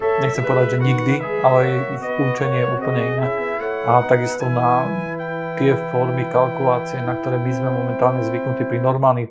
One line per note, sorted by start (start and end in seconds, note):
0.00 0.39 A3
0.00 0.37 A4
0.00 0.39 C#5
0.00 0.80 E5
0.40 0.81 G#3
0.40 1.57 B4
0.40 0.80 B4
0.80 1.20 D#3
0.80 1.20 F#4
0.80 1.19 F#5
1.19 1.60 G#3
1.19 1.58 G#4
1.19 1.99 E5
1.57 1.99 A#3
1.57 3.18 F#4
1.57 1.97 C#5
1.99 2.39 B3
1.99 2.41 B4
1.99 2.39 D#5
2.39 2.76 A#3
2.39 2.79 C#5
2.76 3.16 C4
2.76 3.59 G#4
2.76 3.20 D#5
3.20 3.38 C#4
3.20 3.99 E4
3.20 3.60 E5
3.38 3.58 B3
3.58 3.98 A3
3.58 3.99 C#5
3.58 4.39 F#5
3.99 4.41 B3
3.99 4.39 D#4
3.99 7.40 B4
4.39 7.01 E3
4.39 8.98 E4
4.39 5.17 G#5
5.17 8.97 G5
7.03 7.42 E4
7.42 8.98 C4
7.42 8.98 C5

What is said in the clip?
nechcem povedať, že nikdy, ale ich určenie je úplne iné. A takisto na tie formy kalkulácie, na ktoré my sme momentálne zvyknutí pri normálnych